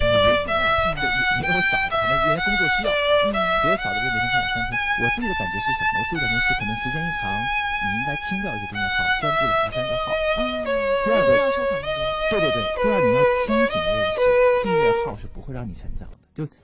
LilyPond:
\new Staff \with { instrumentName = "violin" } { \time 4/4 \tempo 4 = 127 d''4 e''4 fis''4 g''4 | e''4 fis''4 d''4 e''4 | fis''2 gis''4 a''4~ | a''4 fis''4 gis''2~ |
gis''2~ gis''8 fis''4 e''8~ | e''8 dis''2 cis''4.~ | cis''4 dis''2 b'4~ | b'8 cis''8 dis''4 b'4 ais'4 | }